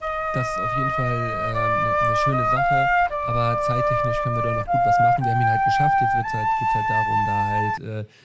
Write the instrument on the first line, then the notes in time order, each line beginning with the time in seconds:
flute
0.00 D#5
1.54 D5
2.31 D#5
2.56 F5
3.09 D5
4.66 F5
5.20 G5
6.22 A5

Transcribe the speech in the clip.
das ist auf jeden Fall eine ähm, ne, ne schöne Sache, aber zeittechnisch können wir da noch gut was machen. Wir haben ihn halt geschafft, jetzt halt, geht es halt darum, da halt äh,